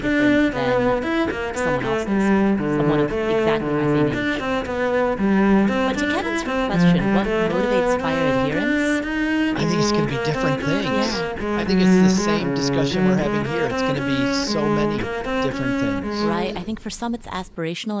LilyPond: \new Staff \with { instrumentName = "cello" } { \time 4/4 \tempo 4 = 116 d'4 b4 e'8 ais8 b8 a8 | g4 d4 a4 d4 | d'8 c'8 b4 g4 c'8 d'8 | e'8 c'8 f8 g8 a8 b4 c'8~ |
c'8 d'4 dis'4 gis4 ais8 | c'8 cis'8 c'8 ais8 gis8 fis4 gis8 | cis4 fis8 gis8 ais8 c'8 cis'4 | gis4 ais8 c'8 cis'4 gis4 | }